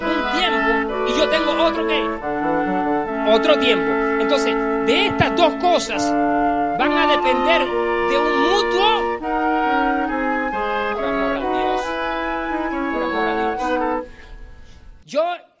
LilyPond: <<
  \new Staff \with { instrumentName = "flute" } { \time 4/4 \tempo 4 = 137 e''2 d''2 | cis''4 fis''2 e''4~ | e''1~ | e''4. f''2 a''8~ |
a''4. ais''2~ ais''8~ | ais''4 fis''2 gis''4~ | gis''4 e''4 fis''4 gis''4~ | gis''2 fis''2 | }
  \new Staff \with { instrumentName = "oboe" } { \time 4/4 b'4 a'4 b'2 | a'1~ | a'1~ | a'2.~ a'8 d''8~ |
d''8 dis''4 d''2~ d''8~ | d''4 ais'2 gis'4 | c''4 cis''4 b'2~ | b'4 cis''2 b'8 a'8 | }
  \new Staff \with { instrumentName = "clarinet" } { \time 4/4 e'8 b8 cis'4 fis'4 e'4~ | e'4 d'2 cis'4~ | cis'1~ | cis'4. d'2 f'8~ |
f'1~ | f'4 dis'2. | gis'2 fis'4 e'4~ | e'2. dis'4 | }
  \new Staff \with { instrumentName = "bassoon" } { \time 4/4 gis4 a2 gis4 | a4 d8 e8 fis8 d8 a4~ | a1~ | a4. d2 d'8~ |
d'8 c'4 ais2~ ais8~ | ais4 dis'4 cis'4 c'4 | gis4 cis'4 dis'4 e'4~ | e'8 dis'8 cis'8 b8 a4 b4 | }
>>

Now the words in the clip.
un tiempo y yo tengo otro qué? Otro tiempo. Entonces, de estas dos cosas van a depender de un mutuo por amor a Dios, por amor a Dios. Yo